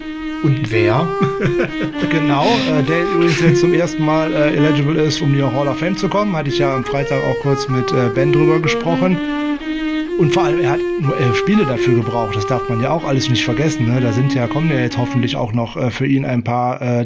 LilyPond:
\new Staff \with { instrumentName = "viola" } { \time 4/4 \tempo 4 = 125 dis'4. f'8 g'4 f'8 dis'8 | d'4 c'4 g'4 f'4 | dis'4. d'8 dis'2~ | dis'4. f'8 g'16 gis'16 ais'4 gis'8 |
g'4 f'4 ais8 c'8 d'4 | dis'4 f'2 g'4 | gis'8 f'8 g'2 dis'4~ | dis'4 cis'4 dis'4 cis'4 | }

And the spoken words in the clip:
Und wer? Genau, äh, der übrigens jetzt zum ersten Mal äh, eligible ist, um in die Hall of Fame zu kommen. Hatte ich ja am Freitag auch kurz mit äh, Ben drüber gesprochen. Und vor allem, er hat nur elf Spiele dafür gebraucht. Das darf man ja auch alles nicht vergessen. Ne? Da sind ja, kommen ja jetzt hoffentlich auch noch äh, für ihn ein paar äh,